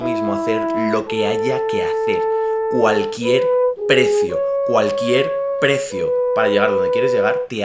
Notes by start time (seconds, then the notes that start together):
0.00 E4
1.06 A4
3.21 B4
3.77 G#4
4.28 C#5
5.90 B4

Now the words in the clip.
mismo a hacer lo que haya que hacer, cualquier precio, cualquier precio para llegar donde quieres llegar, te